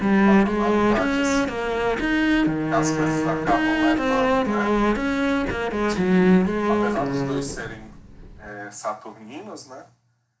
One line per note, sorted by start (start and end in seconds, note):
0.00 0.46 G3
0.46 0.96 G#3
0.98 1.48 C#4
1.48 1.98 A#3
1.99 2.46 D#4
2.46 3.46 D#3
3.50 3.97 D#4
3.97 4.45 C4
4.45 4.95 G#3
4.95 5.45 C#4
5.50 5.71 A#3
5.71 5.96 G#3
5.96 6.45 F#3
6.45 6.95 G#3
6.98 7.48 C#3